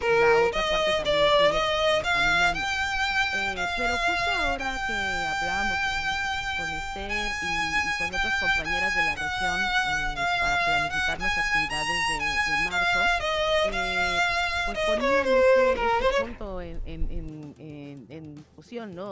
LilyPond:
\new Staff \with { instrumentName = "violin" } { \time 4/4 \tempo 4 = 118 ais'4 dis''4 d''4 dis''4 | f''4 g''2 f''4~ | f''4 g''2.~ | g''2 gis''2 |
g''4 gis''4 fis''2 | f''4. fis''8 gis''4 ais''4 | gis''4 f''4 dis''4 f''4~ | f''4 dis''8 cis''8 c''4 ais'8 c''16 cis''16 | }